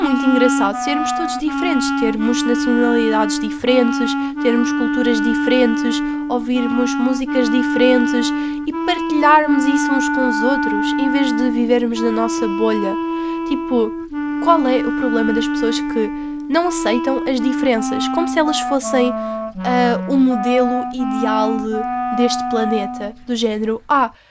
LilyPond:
\new Staff \with { instrumentName = "clarinet" } { \time 4/4 \tempo 4 = 83 cis'4 b4 cis'4 d'4~ | d'4 cis'4 d'2~ | d'4 cis'4 d'2 | e'4 d'2.~ |
d'8 e'2. d'8~ | d'2. e'4 | d'8 c'4 b8 a4 fis4 | b4 c'4 b2 | }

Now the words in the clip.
muito engraçado sermos todos diferentes, termos nacionalidades diferentes, termos culturas diferentes, ouvirmos músicas diferentes e partilharmos isso uns com os outros, em vez de vivermos na nossa bolha. Tipo, qual é o problema das pessoas que não aceitam as diferenças, como se elas fossem uh, o modelo ideal deste planeta, do género, ah,